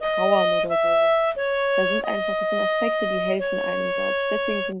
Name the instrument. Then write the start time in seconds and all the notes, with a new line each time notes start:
clarinet
0.00 D#5
0.68 E5
1.35 C#5
2.03 D#5
3.38 C#5